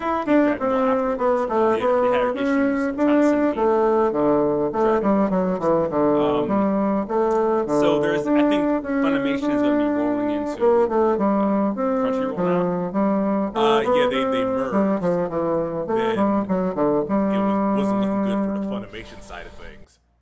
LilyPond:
\new Staff \with { instrumentName = "bassoon" } { \time 4/4 \tempo 4 = 102 e'8 d'8 c'4 b8 a8 b4 | cis'4 d'4 a4 d4 | a8 g8 fis8 e8 d4 g4 | a4 d4 d'4 cis'4 |
d'2 ais8 a8 g4 | c'4 f4 g4 a8 b8 | c'4 g8 f8 e4 a8 g8 | fis8 d8 g2. | }